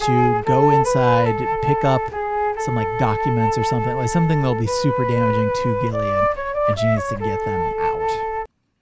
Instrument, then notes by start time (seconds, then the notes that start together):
flute
0.00 G#4
0.45 A4
0.84 B4
1.25 A4
2.11 G#4
2.55 A4
4.65 B4
5.92 D5
6.35 C#5
6.54 D5
6.76 E5
6.96 C#5
7.19 A4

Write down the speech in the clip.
to go inside, pick up some like documents or something, like something that'll be super damaging to Gilead, and she needs to get them out.